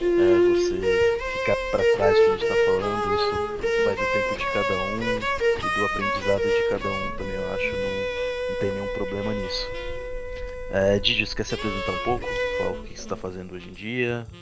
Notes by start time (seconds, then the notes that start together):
0.01 F4
0.82 A#4
1.19 C5
1.79 A#4
2.00 A4
2.40 A#4
2.79 G#4
3.62 A#4
3.97 C5
4.39 C#5
5.00 B4
5.21 C#5
5.39 A#4
5.62 D#5
6.00 C#5
6.20 B4
6.37 A#4
6.80 C#5
7.18 B4
11.58 C#5
12.21 B4